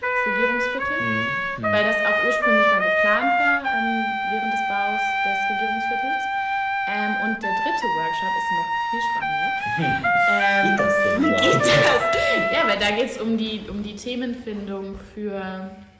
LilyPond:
\new Staff \with { instrumentName = "trumpet" } { \time 4/4 \tempo 4 = 150 b'2 cis''2 | dis''2 d''4 dis''4 | f''4 g''2.~ | g''1~ |
g''2~ g''8 a''4 ais''8~ | ais''2. g''4 | gis''8 g''8 f''4 g''4 d''4 | e''4 d''4 e''2 | }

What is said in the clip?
Regierungsviertel, mhm. mhm. weil das auch ursprünglich mal geplant war ähm, während des Baus des Regierungsviertels. Ähm, und der dritte Workshop ist noch viel spannender. Ähm, geht das denn überhaupt? Geht das? Ja, weil da geht es um die, um die Themenfindung für